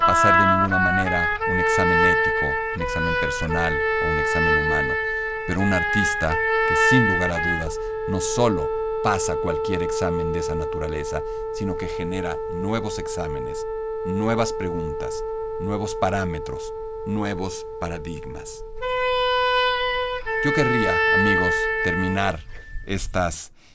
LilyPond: \new Staff \with { instrumentName = "oboe" } { \time 4/4 \tempo 4 = 86 e'4 fis'8 gis'8 a'2 | b'4 a'2. | gis'4 a'4. gis'8 a'4~ | a'1~ |
a'1~ | a'1~ | a'2. b'4~ | b'4 a'2. | }